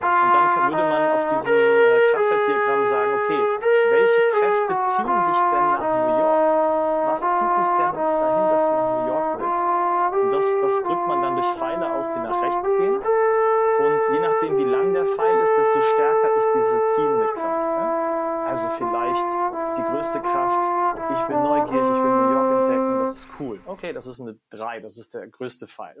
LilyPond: \new Staff \with { instrumentName = "trombone" } { \time 4/4 \tempo 4 = 83 f'4 dis'4 ais'4 gis'4~ | gis'4 ais'4 gis'8 fis'8 f'4 | dis'2 f'4 dis'4~ | dis'4 f'4 g'4 f'4 |
e'4 f'8 g'8 a'2 | g'4 a'2. | e'2 f'4 e'4 | f'4 e'8 d'8 c'2 | }